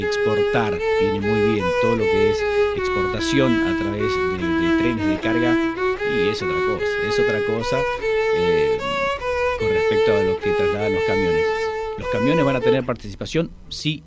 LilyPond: \new Staff \with { instrumentName = "violin" } { \time 4/4 \tempo 4 = 150 gis'2 a'4 gis'4 | b'4 a'4 gis'4 fis'4 | e'2 fis'4 e'4~ | e'8 dis'8 e'4. fis'8 gis'4 |
fis'4 gis'2 b'4 | a'2 cis''4 b'4 | a'2 gis'4 a'4~ | a'2 b'4. a'8 | }